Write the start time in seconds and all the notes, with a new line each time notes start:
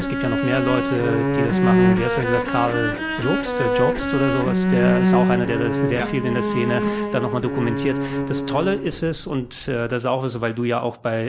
0.00 C#4
0.99 C#3
1.50 F#3
1.97 A#3
2.23 B3
2.45 C#4
2.71 D4
2.98 D#4
3.22 C#4
3.44 B3
3.98 C#4
4.45 F#3
5.44 C#3
5.98 G#3
7.42 C#3